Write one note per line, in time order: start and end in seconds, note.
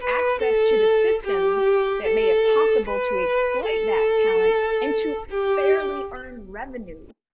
0.00 0.39 B4
0.39 1.20 A4
1.24 2.03 G4
2.03 2.84 A4
2.86 3.62 B4
3.62 5.24 A4
5.30 6.11 G4